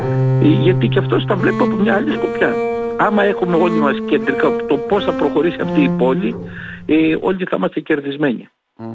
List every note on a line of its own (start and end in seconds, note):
0.00 1.40 C3
1.40 2.10 A3
2.13 3.52 A#3
3.52 4.23 A3
4.23 4.93 A#3
4.93 5.62 C4
5.62 6.32 F3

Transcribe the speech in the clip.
ε, γιατί και αυτός τα βλέπει από μια άλλη σκοπιά. Άμα έχουμε όλοι μας κεντρικά το πώς θα προχωρήσει αυτή η πόλη, ε, όλοι θα είμαστε